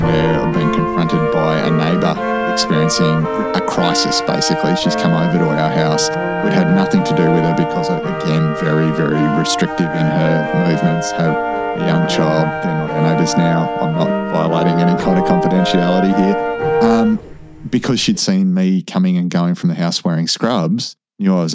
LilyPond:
<<
  \new Staff \with { instrumentName = "flute" } { \time 4/4 \tempo 4 = 112 ais'4 c''4 d''4 dis''4 | f''4 d''4 c''8 ais'8 f''4 | g''4 f''2 g''4~ | g''4 f''2 dis''4~ |
dis''4 f''4 g''2 | f''2 g''2 | f''2 dis''4 f''4 | g''4 f''2 g''4 | }
  \new Staff \with { instrumentName = "clarinet" } { \time 4/4 f'2 ais'2 | c''4 ais'4 a'4 ais'4~ | ais'4 c''4 ais'2~ | ais'1~ |
ais'2. c''4~ | c''4 ais'2.~ | ais'2. gis'4 | g'4 c''4 ais'2 | }
  \new Staff \with { instrumentName = "trombone" } { \time 4/4 d'4 f'2 g'4 | f'2 dis'4 f'4 | dis'2 d'4 dis'4~ | dis'4 d'2 g'4~ |
g'4 f'4 dis'2~ | dis'4 d'4 dis'2 | d'2 dis'4 d'4 | dis'2 d'4 ais4 | }
  \new Staff \with { instrumentName = "double bass" } { \time 4/4 ais4 a4 ais4 a8 g8 | a4 ais4 c'4 d'4 | dis'4 a4 ais4 dis8 f8 | g8 dis8 ais2 dis4 |
dis'4 d'4 dis'8 d'8 c'8 ais8 | gis4 ais8 gis8 g8 f8 dis4 | ais2 g4 f4 | dis4 gis4 ais4 dis4 | }
>>